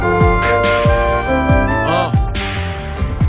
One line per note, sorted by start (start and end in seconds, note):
0.00 0.41 F3
0.00 1.25 F4
0.00 0.42 A4
0.00 0.83 F5
0.42 1.26 A#3
0.42 1.25 D5
0.87 1.67 G5
1.25 1.68 C4
1.25 2.06 E4
1.25 1.45 C5
1.45 1.65 D5
1.65 2.06 C#4
1.65 2.06 E5
1.65 1.87 A5
1.87 2.06 G5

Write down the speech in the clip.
Uh.